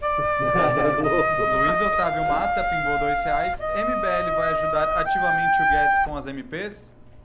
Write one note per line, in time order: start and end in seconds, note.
0.01 1.02 D5
1.02 2.04 D#5
2.04 3.56 F5
3.58 5.05 D#5
5.05 6.06 G5